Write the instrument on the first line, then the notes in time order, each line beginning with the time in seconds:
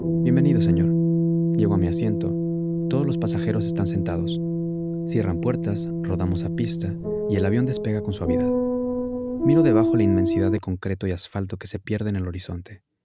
tuba
0.00 E3
7.03 G#3
8.25 B3
9.39 E4